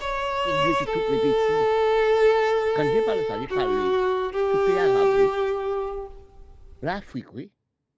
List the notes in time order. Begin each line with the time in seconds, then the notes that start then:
0.00 C#5
0.86 A4
3.50 F#4
4.32 G4